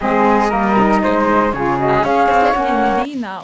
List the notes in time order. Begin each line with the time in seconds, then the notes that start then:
0.00 G#3 C4 G#4 D#5
0.49 G3 A#3 A#4
0.76 D#4
1.02 G#3 C5
1.52 C#3 F4 G#4 C#5
1.78 F#4 D#5
2.02 C#4 G#4 C#5 F5
2.28 C4
2.52 A#3 C#4 F#5